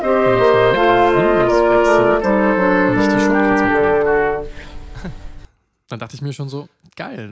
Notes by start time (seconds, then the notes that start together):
0.00 C4 G4 C5 D#5
0.38 A#3
0.74 A3 F4 F5
1.12 D#5
1.46 A#3 A#4 D5
1.85 A3
2.20 G3 D#4 A4 C5
2.56 F#3 D4
2.95 G3 A#4
3.32 G4
3.68 D3 A4
4.05 F#4